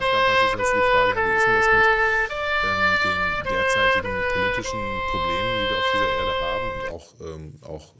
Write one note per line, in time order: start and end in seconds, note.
0.00 0.56 C5
0.58 1.15 B4
1.15 2.29 A4
2.29 3.44 D5
3.45 4.02 C5
4.03 4.61 B4
4.64 6.91 C5